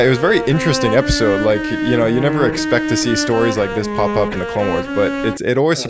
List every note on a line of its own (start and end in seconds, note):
0.00 0.51 A#3
0.52 0.99 C4
0.99 1.50 D4
1.51 2.02 D#4
2.02 2.54 D#3
2.55 3.05 D#4
3.05 3.31 D4
3.31 3.57 C4
3.58 3.80 A#3
3.80 4.32 G#3
4.34 4.59 A#3
4.59 4.85 C4
4.85 5.36 C#4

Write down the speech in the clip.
it was a very interesting episode. Like you know, you never expect to see stories like this pop up in the Clone Wars, but it's it always No.